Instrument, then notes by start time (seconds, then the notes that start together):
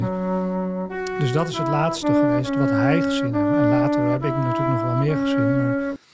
bassoon
0.00 F#3
0.89 F#4
1.53 E4
2.02 D4
2.42 C#4
3.31 D4
4.20 E4
5.06 C#4